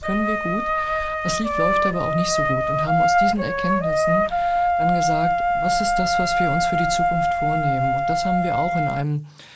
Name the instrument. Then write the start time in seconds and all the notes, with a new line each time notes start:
flute
0.02 D#5
1.44 D5
1.92 D#5
2.86 F5
3.37 C#5
3.80 D#5
4.30 F5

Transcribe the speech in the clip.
können wir gut, was lief, läuft aber auch nicht so gut und haben aus diesen Erkenntnissen dann gesagt, was ist das, was wir uns für die Zukunft vornehmen. Und das haben wir auch in einem